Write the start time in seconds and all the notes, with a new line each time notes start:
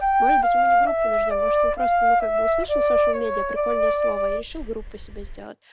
0.00 G5
0.42 F5
0.86 E5
1.30 D5
1.76 F5
2.20 E5
2.68 D5
3.13 C#5
3.55 D5